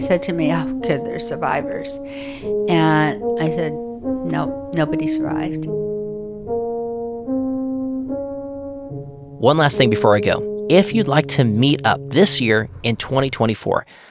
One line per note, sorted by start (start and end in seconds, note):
0.00 0.40 C#4
0.40 0.80 C4
0.80 1.59 A#3
1.59 2.40 C#4
2.43 3.20 G#3
3.20 4.01 A#3
4.04 4.44 C4
4.44 4.85 C#4
4.85 5.25 D#4
5.26 5.65 D#3
5.65 6.46 G#3
6.46 7.26 A#3
7.26 8.07 C4
8.09 8.90 C#4
8.90 9.71 C#3
9.71 10.91 G#3
10.91 12.53 C#3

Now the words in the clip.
said to me. Oh, good, they're survivors. And I said, Nope, nobody survived. One last thing before I go if you'd like to meet up this year in 2024,